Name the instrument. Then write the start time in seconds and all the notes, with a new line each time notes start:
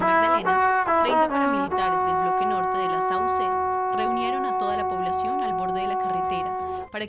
trombone
0.00 E4
0.45 F#4
0.86 E4
1.09 D#4
1.29 C#4
1.70 F#4